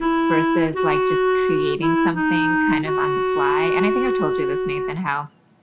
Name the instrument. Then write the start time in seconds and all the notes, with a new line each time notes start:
clarinet
0.00 E4
0.73 F#4
1.78 E4
2.13 D#4
2.83 F#4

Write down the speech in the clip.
versus like just creating something kind of on the fly. And I think I've told you this, Nathan, how